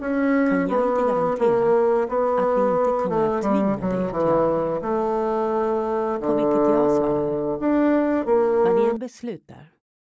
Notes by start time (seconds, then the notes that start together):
0.00 C#4
0.68 B3
1.38 A#3
2.08 B3
3.08 A3
3.41 G3
3.81 F#3
4.11 E3
4.82 A3
6.20 D3
7.59 D4
8.25 A#3